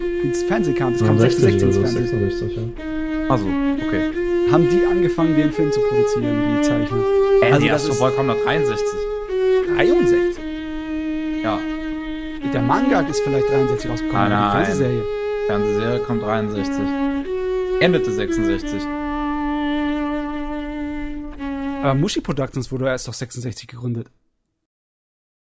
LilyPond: \new Staff \with { instrumentName = "viola" } { \time 4/4 \tempo 4 = 87 f'1 | dis'4 cis'8 dis'8 f'4. dis'8 | gis'4 d'4 g'4 gis'4~ | gis'4. fis'8 f'4 dis'4~ |
dis'2 cis'4 gis'4 | dis'4 gis'2. | cis'4 fis'4. e'8 d'4~ | d'2. cis'4 | }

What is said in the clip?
ins Fernsehen kam. Das kam 66 ins Fernsehen. 66, ja. Also, okay. Haben die angefangen, den Film zu produzieren, die Zeichner? Äh, also, das Astro Boy kam nach 63. 63? Ja. Der Manga ist vielleicht 63 rausgekommen, nein, aber die Fernsehserie. Die Fernsehserie kommt 63. Endete 66. Aber Mushi Productions wurde erst doch 66 gegründet.